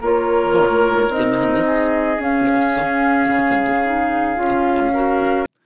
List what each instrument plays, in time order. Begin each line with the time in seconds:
0.00 bassoon A#3, clarinet F4, oboe A#4, flute C#5
1.08 bassoon C4, clarinet D#4, flute D#5
1.65 oboe G#4
2.18 clarinet C#4, bassoon C#4, flute F5
3.28 bassoon C#3
3.84 clarinet D#4
4.35 bassoon C#4, clarinet F4
4.93 clarinet F#4, oboe A#4